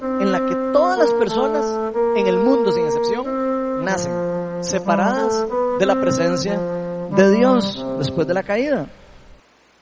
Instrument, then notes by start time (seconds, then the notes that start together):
bassoon
0.00 C4
0.95 A#3
1.27 A3
1.93 A#3
3.23 C4
3.87 F3
4.84 G3
5.14 A3
5.48 B3
5.81 C4
6.45 F3
7.09 G3
7.73 C3